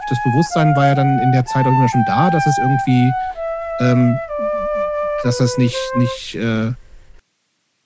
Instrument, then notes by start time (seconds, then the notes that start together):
flute
0.00 G#5
0.50 F5
0.93 F#5
1.45 A5
1.91 G5
2.85 F#5
3.34 E5
4.28 D5
5.23 B4
5.72 C5